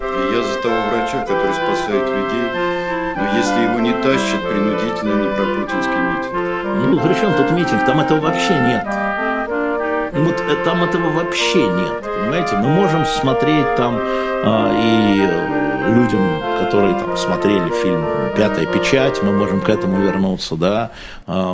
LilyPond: <<
  \new Staff \with { instrumentName = "flute" } { \time 4/4 \tempo 4 = 95 e''4 f''4 g''4 e''4 | a''4 g''8 f''8 e''4 d''4~ | d''4 c''2 f''4 | g''4 f''4 dis''4 d''4 |
c''2 d''4 dis''8 f''8 | g''4 f''4 dis''4 f''4 | g''2 f''4 dis''4 | d''4 dis''8 d''8 c''2 | }
  \new Staff \with { instrumentName = "oboe" } { \time 4/4 c''2 b'4 c''4~ | c''4 b'4 c''4. b'16 a'16 | b'4 g'4 a'8 ais'8 c''4 | g'8. ais'16 a'4 g'4 f'8 g'8 |
a'2 ais'4 c''8 d''8 | dis''4 d''4 c''4 ais'4~ | ais'4 c''2 ais'8 a'8 | ais'2.~ ais'8 a'8 | }
  \new Staff \with { instrumentName = "clarinet" } { \time 4/4 g'4 a'4 g'8 f'8 g'4 | f'8 e'8 d'4 c'8 e'8 a'4 | g'8 f'8 e'4 f'4 c'8 d'8 | dis'4 c'4 ais8 c'8 d'8 dis'8 |
f'2. gis'4 | ais'4. gis'8 g'4 f'4 | dis'2 f'2~ | f'4 dis'8 f'8 g'4 f'8 dis'8 | }
  \new Staff \with { instrumentName = "bassoon" } { \time 4/4 c'4 a4 e4 c4 | f4 g4 a8 g8 f4 | g4 c4 f8 g8 a8 ais8 | c'4 f4 g8 a8 ais4 |
f2 ais4 gis4 | dis'4 ais4 c'4 d'4 | dis'8 d'8 c'8 ais8 a8 g8 f4 | ais8 a8 g8 f8 dis4 f4 | }
>>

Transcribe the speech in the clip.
я за того врача, который спасает людей, но если его не тащат принудительно на пропутинский митинг. Ну, при чем тут митинг? Там этого вообще нет. Вот э, там этого вообще нет, понимаете? Мы можем смотреть там э, и людям, которые там смотрели фильм «Пятая печать», мы можем к этому вернуться, да, э,